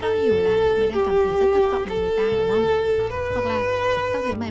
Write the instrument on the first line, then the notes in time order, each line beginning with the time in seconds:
violin
0.00 A4
0.93 G4
1.88 A4
3.10 B4